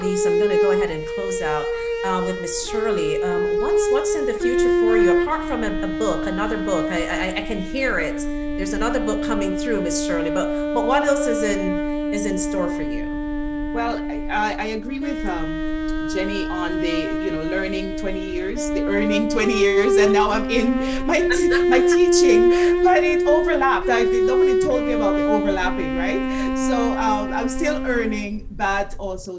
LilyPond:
\new Staff \with { instrumentName = "viola" } { \time 4/4 \tempo 4 = 68 gis'4 ais'2 gis'4~ | gis'4 f'4 dis'2~ | dis'4 d'2.~ | d'1~ |
d'4 dis'2.~ | dis'4 d'4 g'4 c'4 | f'2. fis'4 | d'4 c'2. | }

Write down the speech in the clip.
least, I'm going to go ahead and close out um, with Miss Shirley. Um, what's what's in the future for you apart from a, a book, another book? I, I, I can hear it. There's another book coming through, Miss Shirley. But but what else is in is in store for you? Well, I, I agree with um, Jenny on the, you know, learning 20 years, the earning 20 years, and now I'm in my t- my teaching, but it overlapped. I, nobody told me about the overlapping, right? So um, I'm still earning, but also